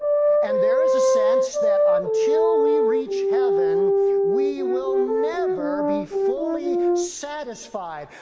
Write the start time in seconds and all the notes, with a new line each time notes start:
0.00 D5
0.48 C5
1.53 D5
2.03 A4
3.06 G4
4.56 F#4
4.83 G4
5.07 A4
5.33 F#4
5.57 D4
6.10 G4
6.37 E4
6.61 F4